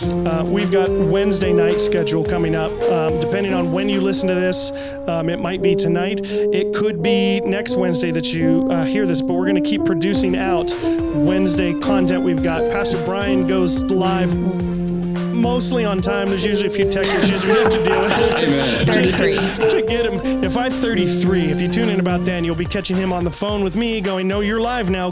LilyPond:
\new Staff \with { instrumentName = "tuba" } { \time 4/4 \tempo 4 = 86 f4 g4 gis2 | ais4 c'4 cis'2 | g4 gis4 ais4 b4 | c'4. d'8 e'8 c'8 f'8 e'8 |
d'4 c'4 ais4 c'4 | f2. ais8 gis8 | g4 a4 ais4 f8 g8 | a8 ais8 c'4 f2 | }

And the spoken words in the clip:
Uh, we've got Wednesday night schedule coming up. Um, depending on when you listen to this, um, it might be tonight. It could be next Wednesday that you uh, hear this, but we're going to keep producing out Wednesday content. We've got Pastor Brian goes live mostly on time. There's usually a few tech issues we have to deal with. Amen. 33. to get him. If I 33, if you tune in about then, you'll be catching him on the phone with me going, No, you're live now.